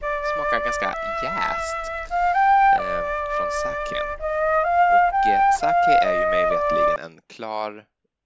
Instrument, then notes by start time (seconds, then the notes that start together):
flute
0.01 D5
0.92 E5
2.10 F5
2.33 G5
2.78 D5
4.19 D#5
4.64 F5
5.11 G5
5.60 F5
6.03 D#5
6.50 D5